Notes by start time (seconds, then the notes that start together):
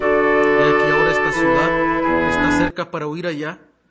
0.00 D3 F#4 A4 D5
1.31 E3 E4 B4
2.02 E2 G#4
2.35 D4